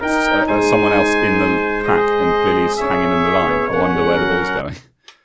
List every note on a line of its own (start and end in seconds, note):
0.00 0.47 D#4
0.00 1.85 D#4
0.00 0.46 A#4
0.00 0.47 G5
0.47 2.79 G#3
0.47 2.79 C5
0.47 1.84 G#5
1.84 3.69 G#4
1.84 2.76 D#5
2.76 3.47 C#4
2.76 4.14 C#5
2.76 3.69 E5
3.47 3.70 B3
3.69 3.93 A#3
3.69 4.61 C#4
3.69 4.61 F#5
3.93 4.16 G#3
4.14 4.61 F#3
4.14 4.60 A#4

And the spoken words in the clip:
uh, uh, someone else in the pack, and Billy's hanging in the line. I wonder where the ball's going.